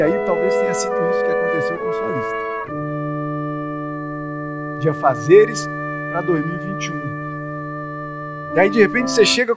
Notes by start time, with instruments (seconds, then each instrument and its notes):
0.00 tuba G#3, trombone B3, horn B4, trumpet E5
0.90 trumpet D5
1.76 tuba A3, trombone E4, horn A4, trumpet C#5
2.66 tuba D3, trombone F#4, trumpet D5
8.49 tuba D4
8.96 tuba C4, trombone E4